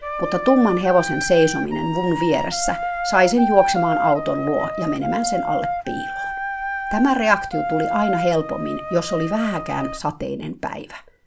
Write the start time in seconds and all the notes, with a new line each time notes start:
0.01 D5
0.83 G5
1.70 A#5
2.50 F5
3.36 G5
3.75 F5
4.14 D#5
5.00 F5
5.84 G5
7.51 F5
8.33 D#5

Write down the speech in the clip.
mutta tumman hevosen seisominen mun vieressä sai sen juoksemaan auton luo ja menemään sen alle piiloon. Tämä reaktio tuli aina helpommin, jos oli vähäkään sateinen päivä.